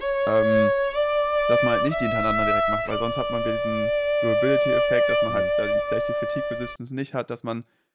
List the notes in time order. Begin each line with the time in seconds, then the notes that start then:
0.00 C#5
0.93 D5
1.90 E5
2.90 D5